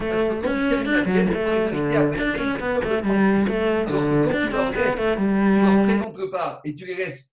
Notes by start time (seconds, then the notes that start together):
0.00 A3
0.45 C#4
0.85 D4
1.05 F#3
1.33 A3
1.72 D3
2.17 D4
2.37 C#4
2.59 B3
2.84 A3
3.03 G3
3.48 A3
3.88 D3
4.31 D4
4.51 C4
4.75 B3
4.97 A3
5.17 G3